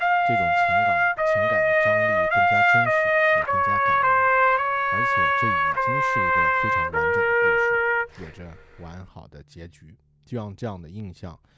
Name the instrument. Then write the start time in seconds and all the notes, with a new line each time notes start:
trumpet
0.00 F5
1.17 D#5
2.30 F5
2.85 D#5
3.46 C#5
4.03 C5
4.57 C#5
5.75 C5
6.93 A#4